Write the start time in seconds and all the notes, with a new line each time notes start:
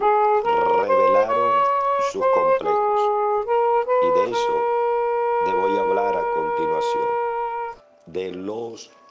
0.00 G#4
0.42 A#4
0.86 C5
1.26 C#5
2.18 C5
2.60 G#4
3.44 A#4
3.85 B4
4.30 A#4